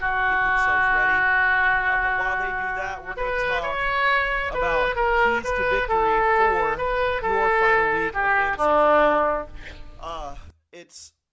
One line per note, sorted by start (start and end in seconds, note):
0.00 3.16 F#4
3.16 3.62 B4
3.62 4.52 C#5
4.53 4.95 B4
4.95 5.40 A#4
5.43 5.88 B4
5.88 6.77 A4
6.77 7.22 B4
7.22 8.12 A4
8.13 8.57 G4
8.57 9.47 D4